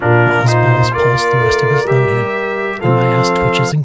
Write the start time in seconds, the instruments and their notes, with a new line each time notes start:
0.00 tuba A#2, trombone D4, horn F4, trumpet A#4
0.46 trombone D#4, trumpet C5
0.91 tuba A#3, trombone F4, horn A#4, trumpet D5
1.40 tuba A3
1.85 tuba G3, trombone G4, trumpet E5
2.79 tuba F3, trombone C4, horn A4, trumpet F5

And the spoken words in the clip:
while his balls pulse the rest of his load in, and my ass twitches and